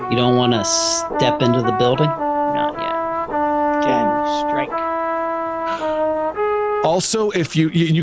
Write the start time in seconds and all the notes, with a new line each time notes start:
0.00 F#4
0.55 E4
1.13 D4
1.39 E4
1.63 F#4
1.94 E4
2.18 D4
2.73 E4
3.30 D4
4.71 E4
5.79 D#4
6.35 G#4